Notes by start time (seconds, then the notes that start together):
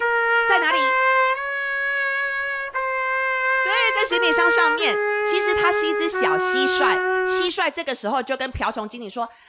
0.00 A#4
0.70 C5
1.35 C#5
2.74 C5
4.10 A#4
4.79 G#4
6.12 F#4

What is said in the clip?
在哪里？对，在行李箱上面。其实它是一只小蟋蟀，蟋蟀这个时候就跟瓢虫经理说